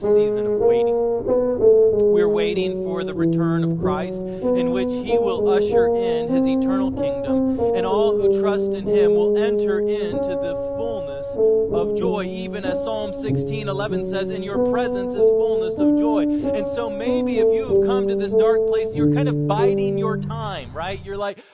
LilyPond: \new Staff \with { instrumentName = "tuba" } { \time 4/4 \tempo 4 = 95 gis4 ais4 b8 a8 gis4 | fis4 e4 fis4 b4 | ais8 gis8 ais4 c'4 cis'8 c'8 | ais8 gis8 g4 gis2 |
cis'2 a8 gis8 fis4 | cis'4 cis4 fis4 b4 | a4 d'4 cis'4 b8 a8 | g4 a4 d4 g4 | }